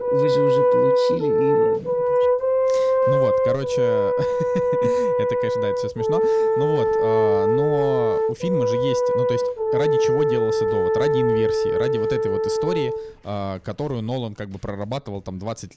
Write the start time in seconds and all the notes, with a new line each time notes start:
0.00 B4
1.19 A4
1.84 B4
2.40 C5
3.60 B4
5.96 A4
8.40 B4
9.56 A4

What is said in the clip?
вы же уже получили, и ладно. Ну вот, короче, это, конечно, да, это все смешно. Ну вот, э, но у фильма же есть, ну то есть, ради чего делался довод? Ради инверсии, ради вот этой вот истории, э, которую Нолан как бы прорабатывал там 20